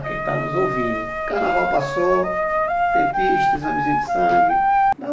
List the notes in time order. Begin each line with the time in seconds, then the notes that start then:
0.02 D#5
1.34 F5
1.79 C#5
2.23 D#5
2.67 F5
3.12 G5
3.61 G#5
4.07 F5
4.49 G5